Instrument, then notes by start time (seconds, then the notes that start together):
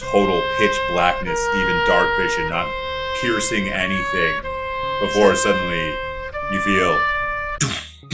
oboe
0.01 C5
1.26 A#4
2.51 C5
3.79 C#5
4.43 C5
6.32 D5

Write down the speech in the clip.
total pitch blackness, even dark vision, not piercing anything, before suddenly you feel